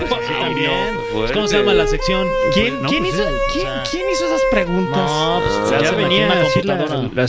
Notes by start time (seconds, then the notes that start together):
0.00 A#4
1.35 G#4
1.98 C5
2.67 C#5
3.99 C5
4.65 A#4
5.98 C5